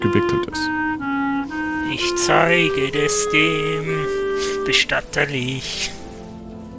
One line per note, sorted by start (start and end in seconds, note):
0.00 0.46 F4
0.50 0.98 D#4
0.98 1.46 C#4
1.47 1.95 D#4
1.98 2.45 F4
2.45 2.90 G4
2.90 3.84 G#4
3.84 4.81 G4